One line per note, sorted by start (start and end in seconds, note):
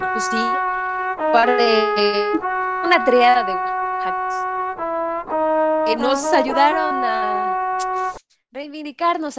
0.00 1.18 F#4
1.18 1.42 D#4
1.43 2.39 G#4
2.41 4.77 F#4
4.77 5.25 E4
5.30 5.99 D#4
5.99 6.22 C#4
6.22 6.46 D#4
6.50 6.70 E4
6.70 8.14 F#4